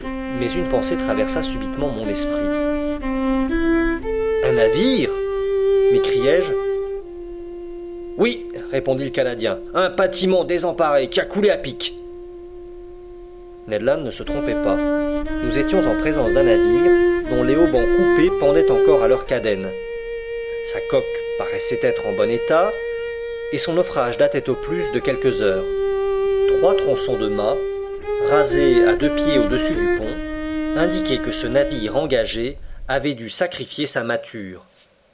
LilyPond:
\new Staff \with { instrumentName = "viola" } { \time 4/4 \tempo 4 = 60 c'2 d'4 c'8 e'8 | a'4 g'2 f'4~ | f'1~ | f'2~ f'16 d'4 dis'8.~ |
dis'16 f'4 dis'8 f'8 g'4 ais'8.~ | ais'1~ | ais'8 gis'8 g'2. | gis'8 f'8 d'8 dis'16 f'16 dis'2 | }